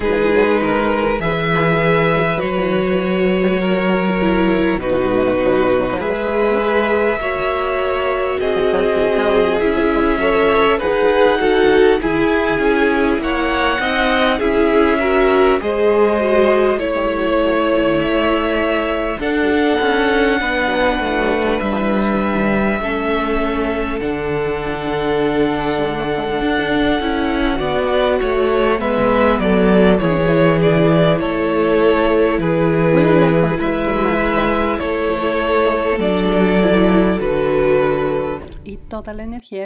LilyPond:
<<
  \new Staff \with { instrumentName = "violin" } { \time 4/4 \tempo 4 = 50 b'4 e''4 cis''2 | b'4 e''2 dis''4 | e''4 fis''4 gis''4 fis''4 | e''4 dis''4 cis''4 e''4 |
fis''2 e''2 | fis''1 | e''8 d''8 cis''8 d''8 cis''4 b'4 | e''4 cis''4 d''4 b'4 | }
  \new Staff \with { instrumentName = "violin" } { \time 4/4 gis'8 ais'8 b'2 ais'4 | fis'4 b'4 cis''4 gis'4~ | gis'8 cis''8 b'8 a'8 gis'4 cis''8 dis''8 | gis'8 ais'8 c''4 cis''2 |
a'4 b'2 a'4~ | a'2. d''8 cis''8 | b'8 a'8 gis'4 a'4 gis'4 | b'4 a'2. | }
  \new Staff \with { instrumentName = "viola" } { \time 4/4 dis'4 gis'4 fis'4. e'8 | dis'4 gis'4 fis'2 | e'8 a'8 gis'8 fis'8 e'4. dis'8 | e'8 fis'8 gis'8 fis'8 e'2 |
d'2. cis'4 | d'2~ d'8 e'8 fis'4 | b4 e'2.~ | e'2 d'8 e'8 fis'4 | }
  \new Staff \with { instrumentName = "cello" } { \time 4/4 gis4 e4 fis2 | b,4 gis4 ais4 c'4 | cis'4 dis'4 e'8 cis'8 ais8 c'8 | cis'4 gis4 a2 |
d'8 cis'8 b8 a8 g4 a4 | d2 d'8 cis'8 b8 a8 | gis8 fis8 e4 a4 e4 | gis4 a4 fis4 d4 | }
>>